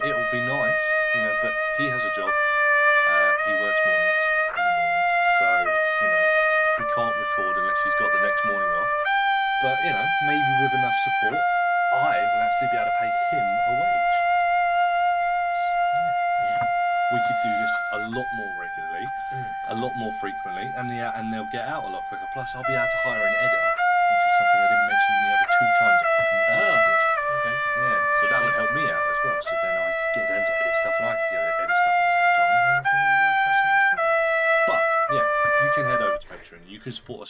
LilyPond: \new Staff \with { instrumentName = "trumpet" } { \time 4/4 \tempo 4 = 53 dis''2 d''4 dis''4 | f''4 dis''4 d''2 | g''2 f''2~ | f''1 |
g''1 | e''4 f''4 g''8 f''8 e''4 | d''2 e''2 | f''4 g''4 e''4 d''4 | }